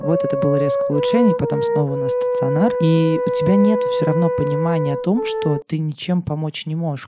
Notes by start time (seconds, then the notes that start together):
0.00 C#5
0.92 B4
1.39 A#4
1.86 B4
5.15 A4